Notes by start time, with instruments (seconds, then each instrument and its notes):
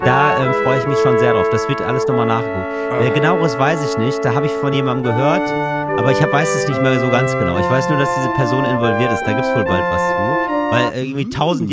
0.00 tuba F#3, trombone F#4, horn A4, trumpet C#5
0.40 tuba G#3, trombone E4, horn B4, trumpet E5
0.84 tuba A3, horn A4, trumpet C#5
2.09 trombone C#4, trumpet E5
5.02 tuba D4, trombone D4, trumpet F#5
5.46 tuba D3
5.86 tuba G3, horn B4, trumpet D5
6.31 trombone G4
6.69 tuba C4, horn C5, trumpet E5
7.13 tuba C3
7.53 tuba F3, trombone F4, trumpet A5
7.99 tuba F4
8.19 tuba E4
8.37 tuba D4, horn D5
8.59 tuba C4
8.82 tuba A#3, trumpet G5
9.23 tuba C4, trombone E4, horn C5
9.65 tuba F3, trombone F4, trumpet A5
10.08 tuba F4
10.26 tuba E4
10.47 tuba D4, horn D5, trumpet A#5